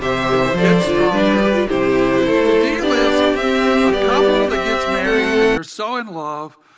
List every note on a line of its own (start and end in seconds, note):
0.00 0.53 C3
0.00 0.56 G4
0.00 1.11 C5
0.00 0.57 E5
0.53 0.81 F3
0.53 0.84 A4
0.53 1.69 D5
0.83 1.10 D3
0.83 1.12 F4
1.10 1.66 G3
1.10 1.40 D4
1.10 1.67 B4
1.42 1.53 G4
1.53 1.67 F4
1.67 2.26 C3
1.67 2.80 E4
1.67 2.23 G4
1.67 2.81 C5
2.24 2.79 A3
2.24 2.80 A4
2.79 3.34 B3
2.79 3.37 D4
2.79 5.03 G4
2.79 3.36 D5
3.34 3.90 C4
3.34 3.92 E5
3.40 3.92 C4
3.92 4.48 G3
3.92 4.48 B3
3.92 4.49 D5
4.48 5.58 C4
4.48 5.04 C4
4.48 5.04 E5
5.03 5.58 A3
5.03 5.58 A4
5.03 5.58 F#5